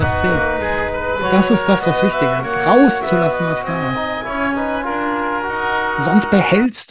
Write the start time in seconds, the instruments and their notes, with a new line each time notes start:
0.00 double bass B3, trombone D#4, oboe F#4, clarinet B4
0.31 double bass A#3
0.59 double bass G#3, oboe G#4
0.92 oboe B4
1.20 double bass F#3, trombone F#4, clarinet C#5
1.51 oboe A#4
1.78 double bass B3, oboe B4, clarinet D#5
2.11 clarinet E5
2.41 double bass A#3, oboe C#5, clarinet F#5
3.02 double bass B3, oboe B4, clarinet E5
3.32 clarinet D#5
3.62 double bass C4, oboe D#5, clarinet G#5
3.95 trombone D#4
4.23 double bass C#4, trombone E4, oboe C#5
4.54 trombone D#4, oboe B4
4.82 double bass D4, trombone F4, oboe A#4
5.43 double bass D#4, trombone F#4, clarinet F#5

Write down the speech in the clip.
was zählt. Das ist das, was wichtig ist. Rauszulassen, was da ist. Sonst behältst